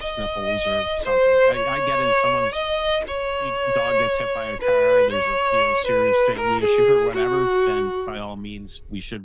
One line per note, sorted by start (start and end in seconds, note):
0.00 1.02 D#5
1.05 1.53 C5
1.53 2.52 C#5
2.52 3.03 D#5
3.07 4.59 C#5
4.60 5.10 B4
5.10 5.84 C#5
5.84 6.35 B4
6.37 6.61 A#4
6.61 7.11 G#4
7.13 8.15 F#4